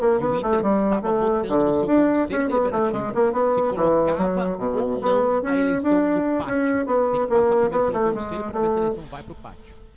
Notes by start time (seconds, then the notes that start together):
0.00 A#3
0.20 B3
0.42 A3
0.62 G3
1.02 A3
1.48 D3
1.86 D4
2.31 C#4
2.49 B3
2.71 A3
2.92 G#3
3.14 A#3
3.32 B3
3.75 E3
4.17 F#3
4.57 B2
5.01 B3
5.42 C#4
5.82 D4
6.46 C#4
6.86 B3
7.29 A#3
7.71 B3
7.93 A3
8.13 G#3
8.52 A3